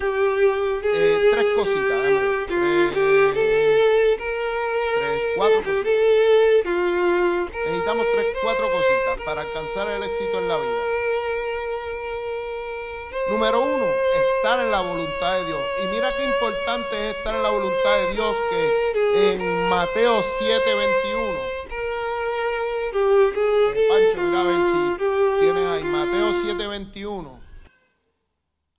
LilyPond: \new Staff \with { instrumentName = "violin" } { \time 4/4 \tempo 4 = 72 g'4 gis'4 g'4 f'8 g'8 | a'4 ais'4. a'16 g'16 a'4 | f'4 ais'4 c''4 ais'4~ | ais'2.~ ais'8. c''16~ |
c''4.~ c''16 cis''2~ cis''16~ | cis''8. c''4 ais'4 gis'8 ais'8 c''16~ | c''2 ais'4. g'8 | gis'8 a'8 f'4 g'4 f'4 | }